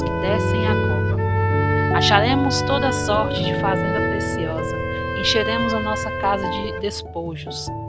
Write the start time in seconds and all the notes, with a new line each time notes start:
0.00 B4
1.17 A4
2.26 B4
3.42 A4
4.55 C5